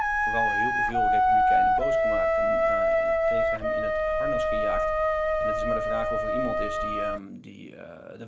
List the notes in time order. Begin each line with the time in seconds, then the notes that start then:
0.00 G#5
0.92 F#5
1.79 E5
3.60 D#5